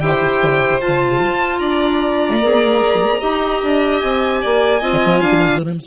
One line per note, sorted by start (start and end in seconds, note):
0.00 0.80 E4
0.00 0.81 G4
0.00 1.60 C5
0.00 0.80 G5
0.80 1.60 F4
0.80 2.41 F4
0.80 1.58 A5
1.58 2.40 D4
1.58 3.19 D5
1.58 3.98 A#5
2.40 3.20 A#3
2.40 3.20 G#4
3.19 3.62 D#4
3.19 4.80 G4
3.19 4.39 D#5
3.62 4.02 D4
4.00 4.42 C4
4.00 5.59 G#5
4.41 4.81 A#3
4.41 4.79 D5
4.79 5.21 C4
4.79 5.59 F4
4.79 5.19 D#5
5.20 5.59 D4
5.20 5.59 F5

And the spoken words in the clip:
nossa esperança está em Deus. É Ele o nosso Deus. É claro que nós oramos